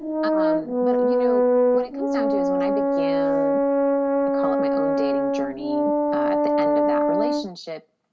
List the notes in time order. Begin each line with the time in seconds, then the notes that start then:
0.00 D#4
0.64 B3
1.90 C#4
5.57 D4